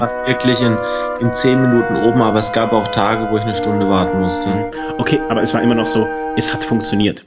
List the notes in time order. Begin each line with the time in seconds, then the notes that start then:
0.00 B3 D#4 F#4 D#5
0.59 F4 D5
1.20 F#4 D#5
1.76 A#3 F5
2.34 G#3 B4
3.50 A#3 D4 A#4
4.71 D#3 D#4 G5